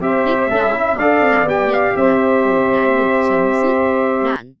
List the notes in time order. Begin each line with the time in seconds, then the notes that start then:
0.00 C4 G4 C5 E5
0.49 C#4 A4 E5
0.71 E4
0.96 D4 A4 D5 F5
1.20 C4
1.42 B3 G4 G5
1.73 F5
1.95 C4 C5 E5